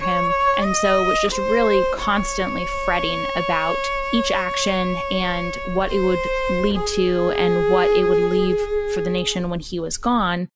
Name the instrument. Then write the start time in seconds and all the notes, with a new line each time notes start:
viola
0.00 C#5
0.62 D#5
1.31 C5
1.98 C#5
5.89 C5
6.74 G#4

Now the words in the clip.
him. And so was just really constantly fretting about each action and what it would lead to and what it would leave for the nation when he was gone.